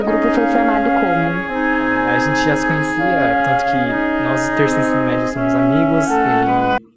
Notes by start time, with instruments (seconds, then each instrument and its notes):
0.00 bassoon C#4, clarinet D#4, oboe G#4, flute D#5
0.39 flute F5
0.78 clarinet C#4
1.32 flute C#5
1.47 bassoon C4, clarinet D#4, flute G#5
2.97 bassoon C#4, flute F5
3.14 clarinet C#4
3.86 clarinet D#4, flute D#5
4.61 bassoon C4
5.31 clarinet C#4, bassoon C#4, flute E5
6.05 bassoon A3, oboe A4, flute F#5
6.45 bassoon G#3, oboe B4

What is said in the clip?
O grupo foi formado como? É, a gente já se conhecia, tanto que nós do terceiro ensino médio somos amigos e